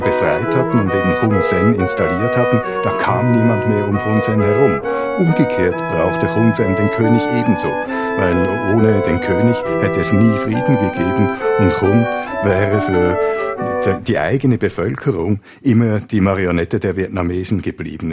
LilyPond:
<<
  \new Staff \with { instrumentName = "trumpet" } { \time 4/4 \tempo 4 = 137 b'4. cis''8 dis''4 e''4 | fis''8 e''8 dis''4 cis''4 b'4~ | b'4 dis''4 e''4 fis''4~ | fis''4 gis''2 e''4 |
fis''4 gis''4 a''4 gis''4 | fis''2 e''2 | g''2 fis''4 g''4 | a''8 g''8 fis''4 e''4 d''4 | }
  \new Staff \with { instrumentName = "horn" } { \time 4/4 fis'4 gis'8 ais'8 b'2 | cis''4 b'4 ais'4 fis'4~ | fis'4 b'2 cis''4 | b'2. a'4~ |
a'4 b'4 a'4 b'4 | c''4 b'2 c''4 | b'4 g'4 c''4 d''4 | e''4. d''4 cis''8 b'4 | }
  \new Staff \with { instrumentName = "trombone" } { \time 4/4 dis'4 e'4 fis'4 gis'4 | fis'2~ fis'8 e'8 dis'4~ | dis'4 fis'4 gis'4 cis'4 | dis'4 e'2. |
d'2 e'2~ | e'4 dis'4 g'2 | d'4 e'4 a'4 g'8 fis'8 | e'4 fis'8 a'4 g'8 fis'4 | }
  \new Staff \with { instrumentName = "tuba" } { \time 4/4 b4 e4 b4 ais8 gis8 | ais4 b4 fis4 b,4~ | b,4 b8 ais8 gis4 ais4 | b4 e2 cis'4 |
d'4 b4 c'4 b4 | a4 b4 e4 c'4 | b4 c'4 a4 b4 | cis'4 d'4 a4 b4 | }
>>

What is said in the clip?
befreit hatten und eben Hun Sen installiert hatten, da kam niemand mehr um Hun Sen herum. Umgekehrt brauchte Hun Sen den König ebenso, weil ohne den König hätte es nie Frieden gegeben und Hun wäre für die eigene Bevölkerung immer die Marionette der Vietnamesen geblieben.